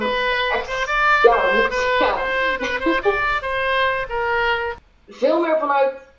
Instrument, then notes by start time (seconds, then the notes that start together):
oboe
0.00 B4
0.67 C5
0.86 D5
1.30 C5
1.70 B4
2.16 C5
2.59 B4
2.80 C5
3.02 D5
3.41 C5
4.09 A#4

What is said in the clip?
echt ja, hoe moet ik het zeggen? Ja. veel meer vanuit